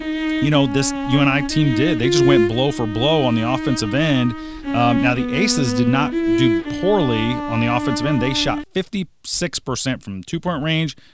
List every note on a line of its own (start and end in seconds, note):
0.00 0.49 D#4
0.50 1.50 C#4
1.50 2.00 D#4
2.01 2.50 F4
2.50 4.62 D#4
4.63 5.13 C#4
5.14 6.12 B3
6.12 6.62 E4
6.64 8.64 D4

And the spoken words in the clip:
you know this UNI team did. They just went blow for blow on the offensive end. Um, now the Aces did not do poorly on the offensive end. They shot 56% from two point range,